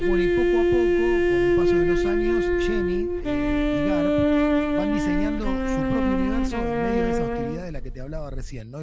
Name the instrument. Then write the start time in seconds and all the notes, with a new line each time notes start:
viola
0.00 F4
3.23 D4
5.42 C4
6.50 A#3